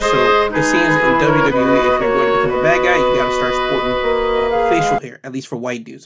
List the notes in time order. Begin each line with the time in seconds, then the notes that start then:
0.00 G#3 G#4 C5 D#5
0.49 D#4 G#4 B4
0.99 E3 E4
1.24 A#4 C#5
1.49 B3 F#4 B4 D#5
1.99 A#3 C#5
2.48 B3 B4 D#5
4.02 A#3
4.50 G#4 F5
4.77 G#3